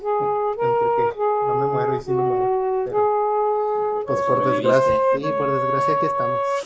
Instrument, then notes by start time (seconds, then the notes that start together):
saxophone
0.00 G#4
0.55 A#4
1.14 G#4
2.04 F#4
2.89 G#4
4.04 C#5
4.62 C5
5.20 C#5